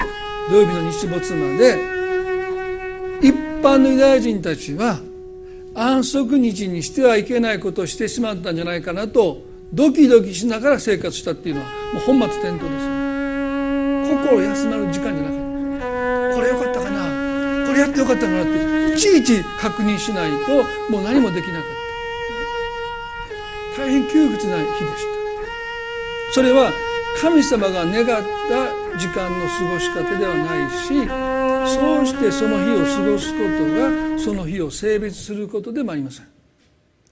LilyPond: \new Staff \with { instrumentName = "cello" } { \time 4/4 \tempo 4 = 56 gis'4 fis'2 dis'4 | fis'1~ | fis'2~ fis'8. gis'4 cis'16~ | cis'2~ cis'8. b4 cis'16~ |
cis'8. dis'4 gis'2 ais'16~ | ais'4.~ ais'16 gis'2 ais'16~ | ais'4.~ ais'16 gis'4~ gis'16 f'4~ | f'4 c'4 cis'4 dis'4 | }